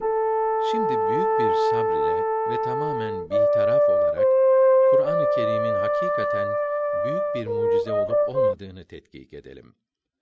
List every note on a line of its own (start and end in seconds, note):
0.00 3.29 A4
3.30 4.16 D5
4.16 5.04 C5
5.04 7.45 D5
7.46 7.86 A#4
7.86 8.08 D#5
8.09 8.31 D5
8.33 8.54 C5